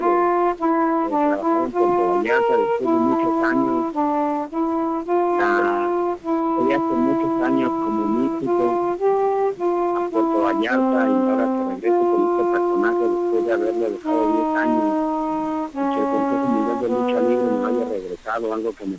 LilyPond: \new Staff \with { instrumentName = "saxophone" } { \time 4/4 \tempo 4 = 107 f'4 e'4 d'8 e'8 f'4 | ais'4 e'2 d'4 | e'4 f'2 e'4~ | e'2. f'4 |
g'4 f'4 e'4 c'4~ | c'4 f'2.~ | f'4 dis'2. | cis'2 b2 | }